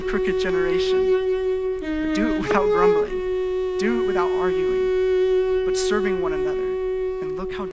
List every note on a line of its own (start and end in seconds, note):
0.00 1.82 F#4
1.82 2.43 D#4
2.44 3.06 G#4
3.07 7.71 F#4